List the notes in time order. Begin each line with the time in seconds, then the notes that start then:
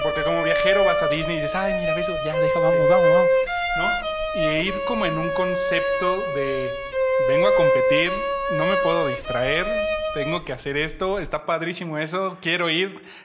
0.00 D5
1.19 D#5
2.32 C5
3.46 F5
4.02 D#5
4.66 C#5
6.92 C5
8.05 C#5
9.24 D#5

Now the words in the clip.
Porque como viajero vas a Disney y dices, ay, mira, ves, ya, deja, vamos, vamos, vamos, ¿no? Y ir como en un concepto de, vengo a competir, no me puedo distraer, tengo que hacer esto, está padrísimo eso, quiero ir,